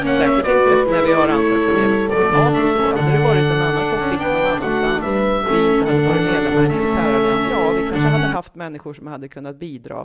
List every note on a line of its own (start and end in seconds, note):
0.00 0.43 A#3
0.00 0.42 C#4
0.00 0.44 C#5
0.00 0.25 F#5
0.25 0.43 E5
0.43 0.65 B3
0.43 0.86 F#4
0.43 1.27 B4
0.43 0.85 D5
0.65 0.85 A3
0.85 1.27 G#3
0.85 2.11 E4
0.85 1.07 E5
1.07 1.28 D5
1.27 1.68 A3
1.27 4.21 A4
1.27 2.09 C#5
1.71 2.13 G3
2.09 2.32 F#3
2.09 2.33 A3
2.09 2.51 D5
2.32 2.53 D3
2.32 2.75 D4
2.53 2.94 A3
2.53 2.95 E5
2.76 2.95 C#4
2.95 3.78 D3
2.95 5.45 D4
2.95 4.19 F#5
3.78 3.98 D4
3.99 4.18 C#4
4.18 4.60 B3
4.18 4.60 B4
4.18 4.60 G5
4.60 5.03 A3
4.60 5.02 F#4
4.60 5.01 F#5
5.01 5.45 G3
5.01 5.42 B4
5.01 5.84 E5
5.42 5.87 A3
5.42 5.87 C#4
5.42 8.34 A4
5.84 6.06 D3
5.84 6.70 D4
5.84 6.67 F#5
6.06 6.26 E3
6.26 6.47 F#3
6.53 6.69 D3
6.68 7.94 A3
6.68 7.93 C#4
6.68 7.93 E5
7.93 8.36 D3
7.93 8.13 D4
7.93 8.35 F#5
8.15 8.36 C#4